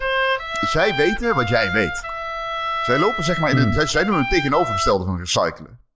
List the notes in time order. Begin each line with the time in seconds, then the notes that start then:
0.00 C5
0.38 E5
0.78 G5
1.22 F5
2.02 E5
3.93 F5
4.11 G5
4.52 E5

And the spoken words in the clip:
Zij weten wat jij weet. Zij lopen zeg maar in hmm. zij, zij, doen het tegenovergestelde van recyclen.